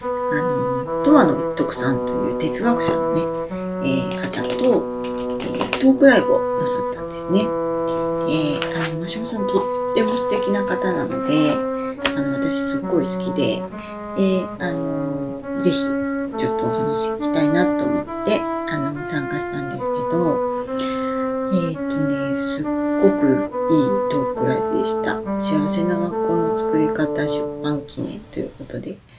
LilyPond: \new Staff \with { instrumentName = "bassoon" } { \time 4/4 \tempo 4 = 69 b4 e4 b,4 e4 | fis4 b,2 b4 | e2~ e8. b4~ b16~ | b8. c'4 cis'4 fis4 gis16~ |
gis8. cis4 cis'4 a4 d'16~ | d'8. e'4 f'4 b4 c'16~ | c'4 cis'4 d'4 b4 | a4 g4 a4 d4 | }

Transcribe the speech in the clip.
あの、トマの一徳さんという哲学者のね、えー、方と、えー、トークライブをなさったんですね。えー、あの、マシモさんとっても素敵な方なので、あの、私すっごい好きで、えー、あの、ぜひ、ちょっとお話聞きたいなと思って、あの、参加したんですけど、えっ、ー、とね、すっごくいいトークライブでした。幸せな学校の作り方出版記念ということで